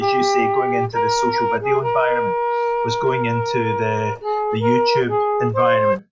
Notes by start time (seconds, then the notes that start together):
0.00 G4
0.92 A#4
1.59 G#4
1.81 A#4
4.21 G#4
4.58 A#4
5.06 G#4
5.53 C5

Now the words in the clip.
as you say, going into the social video environment, was going into the the YouTube environment,